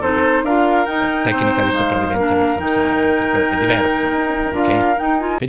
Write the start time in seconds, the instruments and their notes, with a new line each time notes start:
0.00 bassoon C4, clarinet D#4, oboe A4, flute C5
0.43 bassoon D4, clarinet F4, oboe A#4, flute F5
0.85 clarinet D#4, bassoon D#4, flute G5
1.30 bassoon C4, oboe C5
1.72 bassoon G#3, flute F5
2.12 bassoon A#3, clarinet D4
2.18 oboe A#4
2.58 bassoon D#3, clarinet D#4, flute G5
4.10 bassoon D#4
4.52 bassoon D4, clarinet F4, flute F5
4.96 clarinet D#4, bassoon D#4, flute G5
5.19 clarinet F4, flute G#5